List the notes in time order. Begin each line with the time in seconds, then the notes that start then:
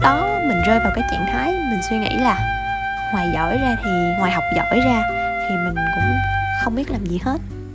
0.00 F5
0.98 G5
3.82 F5
5.75 G5